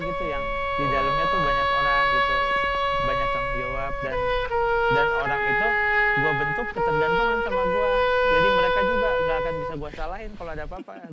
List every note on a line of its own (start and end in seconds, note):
0.00 4.10 C#5
4.10 4.48 B4
4.50 5.24 A#4
5.24 6.74 G#4
6.75 7.50 A#4
7.50 9.75 B4